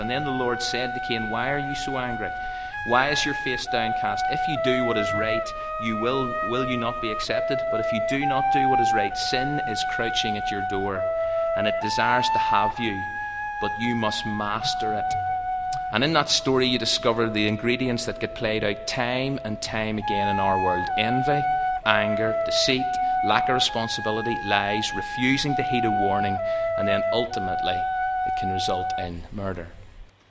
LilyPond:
\new Staff \with { instrumentName = "flute" } { \time 4/4 \tempo 4 = 66 fis''2. gis''4 | fis''4 e''4 dis''2 | e''4 g''4 fis''2 | e''4 a''4 gis''2 |
fis''4. e''2~ e''8~ | e''2 gis''4 fis''4 | e''4 fis''4 gis''2 | fis''4 e''4 fis''2 | }